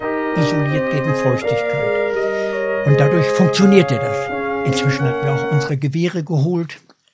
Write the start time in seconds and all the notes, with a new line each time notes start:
0.00 D#4 G4 A#4 D#5
0.36 D4
0.69 C4 C5
1.06 G#4
1.40 A#3 A#4 D5 F5
1.79 G#3
2.12 G3 D#5
2.52 C#5
2.86 G#3 G#4 C5
3.56 C#3 C#5 F5
4.26 C#4 G#4
4.64 C4
4.98 A#3 A#4 F#5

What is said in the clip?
isoliert gegen Feuchtigkeit. Und dadurch funktionierte das. Inzwischen hatten wir auch unsere Gewehre geholt